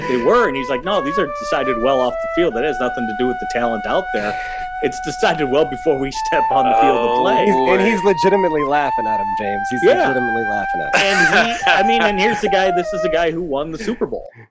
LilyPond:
\new Staff \with { instrumentName = "flute" } { \time 4/4 \tempo 4 = 145 b'2 cis''4 d''4~ | d''4 e''4 fis''2~ | fis''1~ | fis''2~ fis''8. a''4 g''16~ |
g''8. a''2 ais''4~ ais''16~ | ais''8. c'''16 a''4.~ a''16 g''4~ g''16~ | g''2.~ g''8 f''8 | g''4 gis''4 g''8 f''8 dis''4 | }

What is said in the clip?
that they were. And he's like, no, these are decided well off the field. That has nothing to do with the talent out there. It's decided well before we step on the field oh, to play. He's, and he's legitimately laughing at him, James. He's yeah. legitimately laughing at him. And he, I mean, and here's the guy, this is the guy who won the Super Bowl.